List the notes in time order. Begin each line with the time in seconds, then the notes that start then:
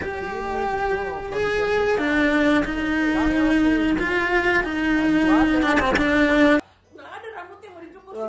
0.01 G4
1.32 G#4
1.98 D4
2.64 D#4
3.98 F4
4.63 D#4
5.62 D4
5.79 C4
5.96 D4